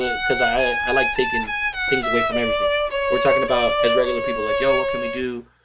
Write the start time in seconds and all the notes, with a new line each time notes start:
0.00 F#5
0.57 G#5
1.15 A5
1.46 G#5
1.73 F#5
2.02 E5
2.32 D5
2.90 C#5
3.48 D5
4.04 C#5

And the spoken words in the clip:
because I I like taking things away from everything. We're talking about as regular people like yo what can we do